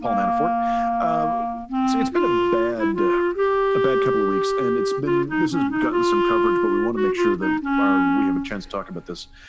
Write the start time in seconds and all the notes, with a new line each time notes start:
0.00 A#3
1.69 C4
2.11 F4
2.75 E4
2.93 F4
3.34 G4
5.03 F4
5.27 D#4
5.49 C#4
5.69 D#4
5.90 F4
6.93 F#4
7.15 F4
7.38 D#4
7.62 C#4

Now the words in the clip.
Paul Manafort. It's, it's been a bad a bad couple of weeks and it's been this has gotten some coverage but we want to make sure that our we have a chance to talk about this